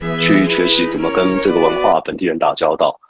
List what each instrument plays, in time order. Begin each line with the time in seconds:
0.00 cello E3, viola B3, violin G#4 E5
0.47 viola E4, cello E4, violin B4
0.76 cello D#4
0.97 cello C#4, violin A#4 C#5
1.45 cello B3, viola F#4, violin B4 D5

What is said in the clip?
去学习怎么跟这个文化本地人打交道。